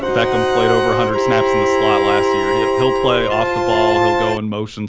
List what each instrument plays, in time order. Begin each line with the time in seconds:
0.00 double bass D#4, horn F#4, saxophone C5, violin F#5
1.10 double bass E4, horn G4, violin A#5
3.29 double bass F4, horn F4, violin A5